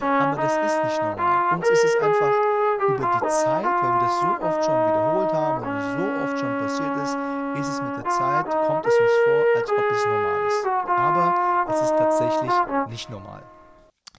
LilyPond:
\new Staff \with { instrumentName = "trombone" } { \time 4/4 \tempo 4 = 149 cis'4 dis'2 f'4 | ais'4 gis'2 g'8 f'8 | dis'4 f'2 dis'4~ | dis'2 cis'2~ |
cis'1 | f'4 dis'4 ais'2 | gis'2~ gis'8 fis'8 f'4~ | f'4 dis'2 f'8 cis'8 | }